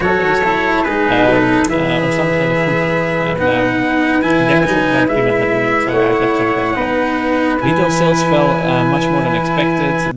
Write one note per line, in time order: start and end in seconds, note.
0.00 0.83 F#3
0.00 0.41 F#4
0.00 0.84 A4
0.00 0.83 C#5
0.44 0.86 E4
0.83 1.26 G#3
0.83 1.66 D#4
0.83 1.27 G#4
0.83 1.67 B4
1.26 1.67 F#3
1.26 1.69 A4
1.66 3.36 E3
1.66 3.35 G#4
1.66 5.92 B4
1.66 3.38 E5
3.38 4.22 B3
3.38 4.22 D#4
3.38 4.21 F#5
4.21 4.64 E3
4.21 4.64 E4
4.21 5.06 G#5
4.65 5.08 F#3
4.65 5.07 D#4
5.07 5.90 G#3
5.07 6.74 E4
5.07 5.88 E5
5.88 6.75 A3
5.88 6.75 C#5
5.88 7.57 F#5
6.74 7.60 B3
6.74 7.58 D#4
6.74 10.11 B4
7.59 10.11 E3
7.59 10.11 E4
7.59 10.11 G#5